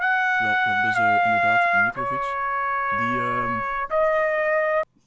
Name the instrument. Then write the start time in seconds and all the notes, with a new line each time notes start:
trumpet
0.00 F#5
0.95 F5
1.95 C#5
3.90 D#5